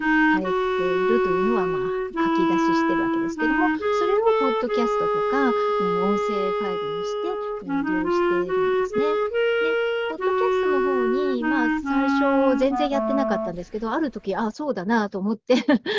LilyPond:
\new Staff \with { instrumentName = "clarinet" } { \time 4/4 \tempo 4 = 142 dis'4 fis'2.~ | fis'4 e'2. | dis'4 gis'4 a'4 gis'4~ | gis'1~ |
gis'2 cis'8 dis'8 f'4 | fis'4 gis'4 ais'2 | fis'2. dis'4 | cis'2 b8 a4. | }